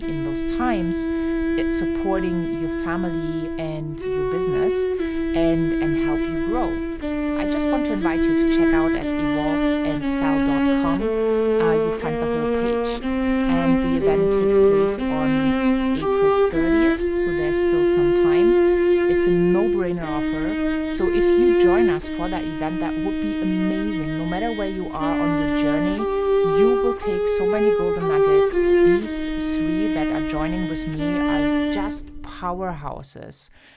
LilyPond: \new Staff \with { instrumentName = "viola" } { \time 4/4 \tempo 4 = 60 e'1 | fis'4 e'2 d'4 | e'4 d'4 cis'4 a4 | ais4 c'4 g4 c'4 |
g'8 e'8 f'2. | dis'4 f'4 dis'2~ | dis'4 d'4 g'4 gis'4 | g'8 f'8 dis'2 d'4 | }